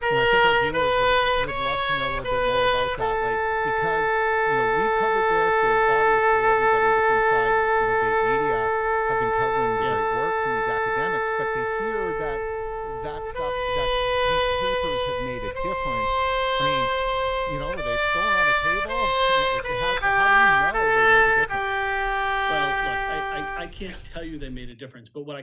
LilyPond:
\new Staff \with { instrumentName = "oboe" } { \time 4/4 \tempo 4 = 81 ais'4 b'4 cis''4 b'4 | a'1~ | a'1~ | a'1~ |
a'2 b'2~ | b'4 c''2. | d''4. c''4 b'8 g'4 | a'4 g'2. | }